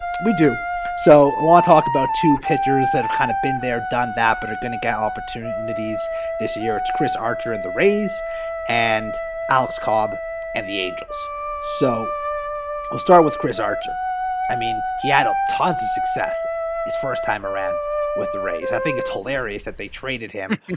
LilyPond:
\new Staff \with { instrumentName = "flute" } { \time 4/4 \tempo 4 = 100 f''2 a''4 ais''8 a''8 | g''4 a''8 g''8 fis''2~ | fis''4 e''2 fis''4 | e''1~ |
e''2~ e''8 d''4.~ | d''2~ d''8 e''8 fis''4~ | fis''4 g''4 fis''4 e''4~ | e''4 d''2 c''4 | }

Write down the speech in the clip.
we do. So I want to talk about two pitchers that have kind of been there, done that, but are going to get opportunities this year. It's Chris Archer and the Rays, and Alex Cobb and the Angels. So we'll start with Chris Archer. I mean, he had a, tons of success his first time around with the Rays. I think it's hilarious that they traded him